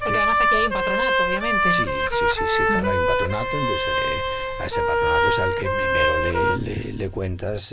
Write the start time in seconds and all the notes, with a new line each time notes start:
0.00 D5
0.70 C5
1.39 D5
1.86 C5
2.10 A#4
2.36 A4
2.82 B4
3.28 C5
4.71 A#4
5.64 C5
6.33 A#4